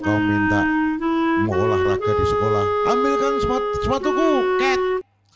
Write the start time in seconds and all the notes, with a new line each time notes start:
0.00 D#4
0.99 E4
1.49 F#4
1.99 G#4
4.00 F#4